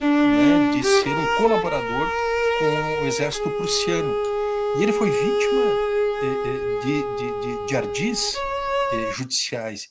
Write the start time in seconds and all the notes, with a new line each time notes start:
0.00 D4
0.82 G4
1.04 A#4
1.46 A4
1.64 A#4
3.33 G#4
8.33 C#5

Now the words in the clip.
né, de ser um colaborador com o exército prussiano. E ele foi vítima de, de, de, de ardis judiciais